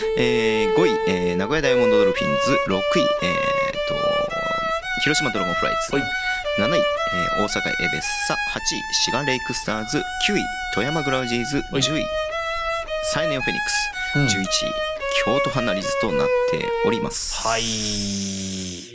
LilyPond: \new Staff \with { instrumentName = "violin" } { \time 4/4 \tempo 4 = 112 a'2. b'4 | cis''4 d''4 cis''4 d''4 | e''4 fis''4 e''4 fis''4 | d''4 e''4 fis''4 gis''4 |
a''2 fis''2~ | fis''2 dis''4 e''4 | dis''4 gis''4 fis''4 dis''4 | cis''4 dis''8 cis''8 b'4 ais'4 | }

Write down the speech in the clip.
えー5位、えー名古屋ダイヤモンドドルフィンズ。6位、えーと、広島ドラゴンフライズ。はい 7位、えー大阪エベッサ。8位、滋賀レイクスターズ。9位、富山グラウジーズ。はい10位、サイネオフェニックス。うん11位、京都ハナリズとなっております。はい。